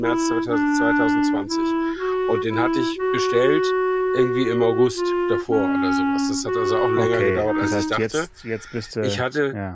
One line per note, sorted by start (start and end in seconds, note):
0.00 0.47 E4
0.47 1.46 D4
1.46 1.95 E4
1.95 2.45 F#4
2.46 2.95 E4
2.95 4.93 F#4
4.93 5.43 F4
5.47 6.43 C#4
6.43 7.42 F#4
7.42 7.91 D#4